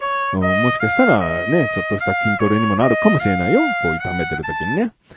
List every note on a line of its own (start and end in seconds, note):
0.00 0.39 C#5
0.41 0.79 D#5
0.79 1.19 F5
1.19 1.99 D#5
1.99 2.39 F5
2.39 2.79 C#5
2.81 3.19 D#5
3.19 3.99 F5
3.99 4.39 F#5
4.42 4.78 A5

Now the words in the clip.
うん、もしかしたらね、ちょっとした筋トレにもなるかもしれないよ。こう炒めてる時にね。